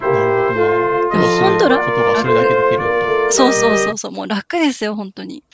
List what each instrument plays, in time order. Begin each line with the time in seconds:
0.00 tuba A#3, trombone E4, horn G4, trumpet C5
0.55 tuba A3, horn F4, trombone F4
1.09 tuba F3, horn A4, trumpet D#5
1.66 tuba A#3, horn A#4, trumpet D5
2.24 tuba A3, trumpet C5, horn C5
2.78 horn A#4, trumpet D5
2.84 tuba A#3
3.06 tuba A3
3.34 tuba G3, trombone G4, trumpet D#5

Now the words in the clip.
なるほどな。いや苦労すほんとらることがそれだけで減ると。そうそうそうそう、もう楽ですよ、本当に。